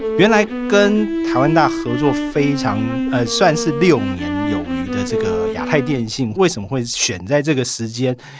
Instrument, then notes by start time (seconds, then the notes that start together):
viola
0.00 A3
0.49 B3
0.97 E4
1.86 D4
2.36 C4
3.25 A#3
3.95 C4
4.18 D4
4.65 C4
4.87 B3
5.10 A3
5.55 B3